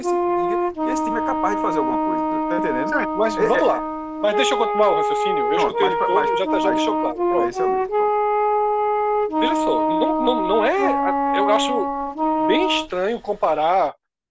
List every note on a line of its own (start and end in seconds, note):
0.00 0.71 F4
0.72 4.28 D#4
4.28 5.71 G#4
5.71 6.42 A#4
6.42 7.13 D#4
7.13 7.49 F4
7.51 7.87 F#4
7.88 9.28 G#4
9.28 10.70 D#4
10.74 12.14 C#4
12.14 12.86 D#4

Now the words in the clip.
esse diga que esse time é capaz de fazer alguma coisa. Tá entendendo? Certo, mas É, vamos é, lá. Mas deixa eu continuar o raciocínio. Eu Pronto, escutei mas- ele todo, mas- já, tá, já mas- deixou claro. Pronto. Esse é o meu, pronto. Veja só, não, não, não é. Eu acho bem estranho comparar.